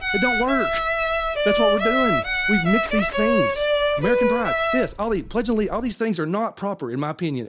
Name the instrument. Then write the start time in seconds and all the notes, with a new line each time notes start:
violin
0.00 F#5
0.47 E5
1.35 D5
1.79 E5
2.24 F#5
2.65 E5
2.90 D5
2.99 E5
3.12 C#5
3.56 D5
4.01 B4
4.44 E5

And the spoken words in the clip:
It don't work. That's what we're doing. We've mixed these things. American pride, this, all the pledging, all these things are not proper, in my opinion,